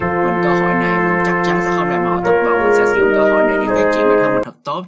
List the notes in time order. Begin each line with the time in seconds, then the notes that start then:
0.00 F3 F4 A4 C5
2.22 A#3 A#4 C#5
2.59 G#3
2.95 G3 D#4 D#5
3.66 G#3 G#4 C5